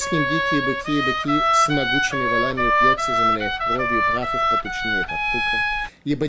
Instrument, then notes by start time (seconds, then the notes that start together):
oboe
0.00 C#5
0.84 D#5
1.27 E5
1.69 F#5
2.10 C#5
2.56 D5
2.96 E5
3.39 F#5
3.59 E5
3.78 D5
4.21 E5
4.64 F#5
5.08 G#5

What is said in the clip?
с ним дикие быки и быки с могучими валами, упьется земля их кровью, прах их потучнеет от тука. Ибо